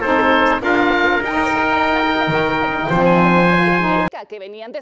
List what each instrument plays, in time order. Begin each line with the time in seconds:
0.00 double bass C4, saxophone D#4, trumpet A4, oboe C5
0.60 double bass D4, saxophone F4, trumpet A#4, oboe F5
1.21 double bass D#4, oboe G5
1.28 saxophone D#4
2.27 double bass D#3
2.89 double bass F3, saxophone C4, trumpet C5
3.05 oboe G#5
3.54 saxophone F4
3.79 saxophone D#4